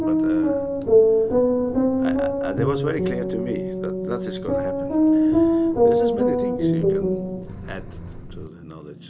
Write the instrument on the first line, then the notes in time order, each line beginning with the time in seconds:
tuba
0.00 D#4
0.42 C#4
0.87 A3
1.30 B3
1.74 C4
2.14 C#4
2.57 C#3
2.97 F#3
4.47 C#4
4.89 D#4
5.32 E4
5.75 A#3
6.18 B3
6.58 E3
6.82 G3
7.01 F#3